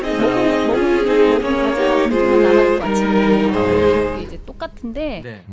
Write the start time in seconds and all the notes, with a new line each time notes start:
0.00 C4 D#4 G#4 D#5
0.73 C#4 F4 G#4
1.04 C4 D#4
1.40 A#3 C#4 C#5
1.76 D#4 G4
2.09 G#3 F4 G#4 C5
2.80 G3 D#4 A#4
3.51 G#3 G#4 C5